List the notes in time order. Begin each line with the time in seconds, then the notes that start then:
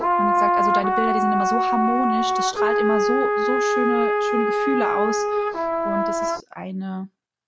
0.00 F4
0.83 F#4
2.56 G#4
5.54 E4